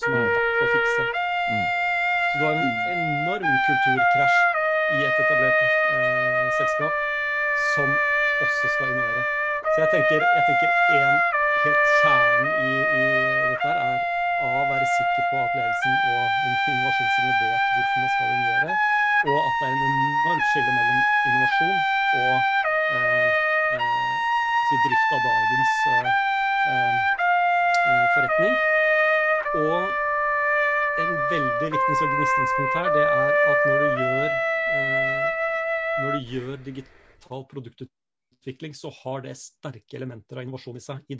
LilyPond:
\new Staff \with { instrumentName = "trumpet" } { \time 4/4 \tempo 4 = 53 ais'4 f''2 g''8 f''8 | dis''2 d''2~ | d''8 dis''8 f''4 d''4 dis''4 | f''2 g''2~ |
g''8 gis''8 ais''4 gis''4 g''4 | dis''4 ais''4 a''4 g''4 | f''4 dis''4 d''2 | c''4 d''4 e''2 | }